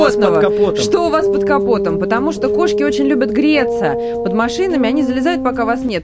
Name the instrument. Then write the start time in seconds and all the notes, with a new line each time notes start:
tuba
0.00 G#3
1.17 G3
2.35 G#3
3.52 A#3
4.70 C4